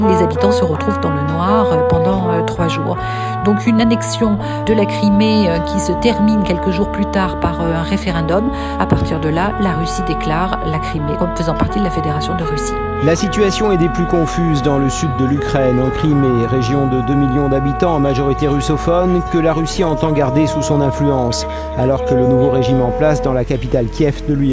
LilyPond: \new Staff \with { instrumentName = "trombone" } { \time 4/4 \tempo 4 = 82 a8 b8 cis'4 b4 a8 cis'8 | fis'4 e'4 d'2~ | d'2. cis'4~ | cis'4 fis'2 e'4 |
fis'4 gis'4 fis'2~ | fis'4 gis'4 fis'2~ | fis'2. dis'4~ | dis'2 b2 | }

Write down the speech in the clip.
les habitants se retrouvent dans le noir pendant trois jours. Donc une annexion de la Crimée qui se termine quelques jours plus tard par euh, un référendum. À partir de là, la Russie déclare la Crimée comme faisant partie de la Fédération de Russie. La situation est des plus confuses dans le sud de l'Ukraine, en Crimée, région de 2 millions d'habitants en majorité russophone, que la Russie entend garder sous son influence, alors que le nouveau régime en place dans la capitale Kiev ne lui